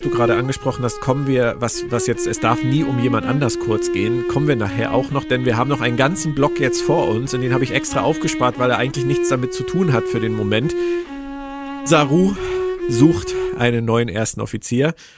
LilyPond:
\new Staff \with { instrumentName = "viola" } { \time 4/4 \tempo 4 = 141 f'4 gis'2. | f'8 fis'8 f'8 dis'4 cis'4 c'8 | f'2. cis'4 | dis'2. f'4~ |
f'4 fis'8 f'8 dis'8 cis'8 dis'4 | cis'8 dis'8 f'4 fis'2~ | fis'4 f'4 cis'2~ | cis'4 fis'4 f'4 fis'4 | }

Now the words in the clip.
du gerade angesprochen hast, kommen wir, was, was jetzt, es darf nie um jemand anders kurz gehen, kommen wir nachher auch noch, denn wir haben noch einen ganzen Block jetzt vor uns und den habe ich extra aufgespart, weil er eigentlich nichts damit zu tun hat für den Moment. Saru sucht einen neuen ersten Offizier